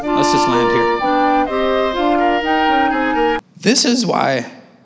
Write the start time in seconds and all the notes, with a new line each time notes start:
0.00 D4 F4 D5 A5
0.50 A#3 A#5
0.99 B3 D4 G5
1.45 C4 G4 C5 D#5
1.92 D4 F4 F5
2.18 A#4
2.42 D#4 G5
2.68 C#4
2.90 C4 G#4 G#5
3.14 A#3 A#4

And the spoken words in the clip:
Let's just land here. This is why,